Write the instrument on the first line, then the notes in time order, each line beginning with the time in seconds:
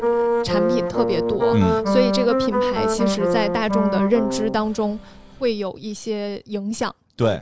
bassoon
0.00 A#3
0.46 F3
0.92 A#2
1.39 A#3
1.59 A3
1.83 G3
2.27 C4
2.51 B3
2.74 A3
2.97 G3
3.17 F3
3.68 G3
4.11 C3